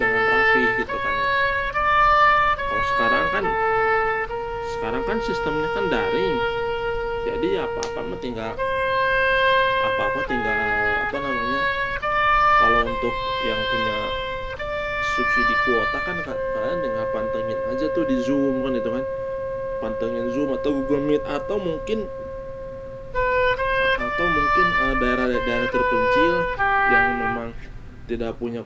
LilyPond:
\new Staff \with { instrumentName = "oboe" } { \time 4/4 \tempo 4 = 70 a'4 cis''4 d''4 cis''4 | a'4 ais'2.~ | ais'2 c''2 | gis'4 cis''4 d''4 c''4~ |
c''4 d''2 c''4~ | c''1~ | c''2. b'8 c''8 | d''4. c''8 b'4 g'4 | }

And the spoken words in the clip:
dengan rapih gitu kan ya. Kalau sekarang kan sekarang kan sistemnya kan daring. Jadi ya apa-apa mah tinggal apa-apa tinggal apa namanya kalau untuk yang punya subsidi kuota kan kalian tinggal pantengin aja tuh di Zoom kan itu kan pantengin Zoom atau Google Meet atau mungkin atau mungkin eh, daerah-daerah terpencil yang memang tidak punya